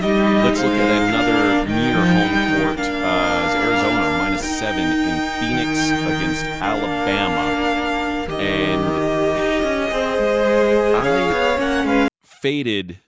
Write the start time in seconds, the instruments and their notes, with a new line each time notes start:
0.00 cello G3, viola D#4, violin G4 D#5
0.54 cello G#3, violin C5 F5
1.08 cello A#3, viola D4, violin A#4
1.65 cello D#3, viola D#4, violin G5
1.93 cello F3
2.23 cello G3
2.48 cello D#3
2.74 cello A#3, viola D4, violin F5
4.42 viola D#4, cello D#4, violin G5
5.53 cello D#3
6.62 cello A#3, viola D4, violin F5
8.27 cello D#3, viola G4, violin D#5
9.35 cello D#4
9.63 cello C#4
9.90 cello C4, viola G#4, violin C5
10.18 cello G#3
11.01 cello C#4, violin C#5 F5
11.31 cello B3
11.56 cello A#3, viola C#4, violin F#5
11.84 cello G#3, violin B4 F5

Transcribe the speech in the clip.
Let's look at another near home court. Uh, Arizona minus seven in Phoenix against Alabama. And I faded.